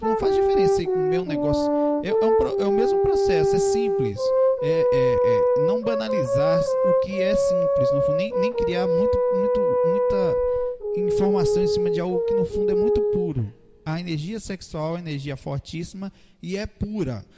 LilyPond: \new Staff \with { instrumentName = "horn" } { \time 4/4 \tempo 4 = 144 a'8 g'4. fis'4 d'4~ | d'4 a'4 g'2~ | g'2 c''4 b'4~ | b'2 cis''8 c''8 cis''4 |
c''4 cis''2. | b'8 ais'8 b'2.~ | b'2 gis'2~ | gis'4 ais'4 gis'2 | }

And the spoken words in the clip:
Não faz diferença você comer um negócio. É, é, um, é o mesmo processo, é simples. É, é, é, não banalizar o que é simples, fundo, nem, nem criar muito, muito, muita informação em cima de algo que no fundo é muito puro. A energia sexual é energia fortíssima e é pura.